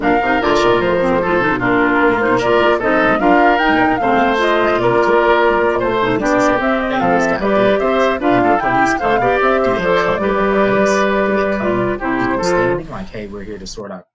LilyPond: <<
  \new Staff \with { instrumentName = "flute" } { \time 4/4 \tempo 4 = 150 f''4 d''4 c''2 | ais'4. c''8 d''4 dis''4 | f''4 g''4 f''4 dis''4 | d''2~ d''8 c''4 d''8~ |
d''8 e''8 dis''16 g''16 f''8 e''8 d''4 e''8~ | e''8 f''4 g''4 f''4 e''8~ | e''8 d''2.~ d''8~ | d''2 c''2 | }
  \new Staff \with { instrumentName = "oboe" } { \time 4/4 ais'2. a'4 | f'2 ais'4 a'4 | ais'2 c''2 | ais'2~ ais'8 c''4 g'8~ |
g'4. a'4 b'4 c''8~ | c''8 b'8 a'8 g'4 c''8 d''4 | c''4. b'2~ b'8~ | b'2 g'4 a'4 | }
  \new Staff \with { instrumentName = "clarinet" } { \time 4/4 d'8 dis'8 f'4. c'8 f'8 dis'8 | d'4. dis'8 f'4 dis'4 | f'4 dis'4 c'4 f'4~ | f'2. dis'8 d'8~ |
d'8 c'2 g'4.~ | g'8 f'4 e'4 a'8 g'4~ | g'8 a'4 g'2~ g'8~ | g'4 f'4 e'4 f'4 | }
  \new Staff \with { instrumentName = "bassoon" } { \time 4/4 ais,8 c8 d8 dis8 f2 | ais,4 ais2 c'4 | d'4 dis'4 a2 | ais2~ ais8 a4 b8~ |
b8 c'4 f4 g4 c'8~ | c'8 d'4 e'4 a8 b8 c'8~ | c'8 f4 g2~ g8~ | g2 c4 f4 | }
>>